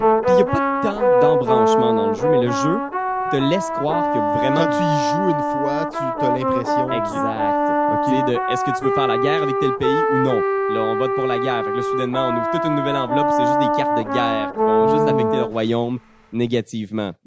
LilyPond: \new Staff \with { instrumentName = "trombone" } { \time 4/4 \tempo 4 = 124 a8 b8 cis'4 b4 a4~ | a8 b8 cis'4 fis'4 e'4 | d'1~ | d'16 e'8 d'8 c'8 d'8 e'8 cis'8 d'8.~ |
d'4~ d'16 fis'4 g'4.~ g'16~ | g'16 a'4 g'2~ g'8.~ | g'4 e'2 d'4~ | d'4 cis'4 a2 | }